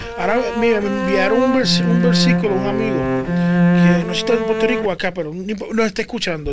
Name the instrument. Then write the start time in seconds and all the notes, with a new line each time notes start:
cello
0.00 A#3
0.81 C4
1.62 F3
2.43 C3
3.27 F3
4.01 A3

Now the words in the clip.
Ahora, mira, me enviaron un, vers- un versículo, un amigo, que no está en Puerto Rico o acá, pero nos está escuchando.